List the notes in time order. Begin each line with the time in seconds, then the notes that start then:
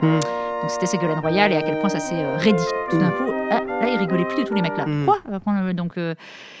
0.00 A#3 F4 D5 A#5
1.22 D#3 D#4 A#4 G5
1.62 D#4
1.83 D4
2.04 C4 C5
2.24 A#3
2.46 A3 F4 F5
2.66 D#5
2.86 B3 G4 D5
3.25 C4 D#4 D#5
3.67 B3 D4 F5
4.07 C4 D#5
4.48 G3 D4 A#4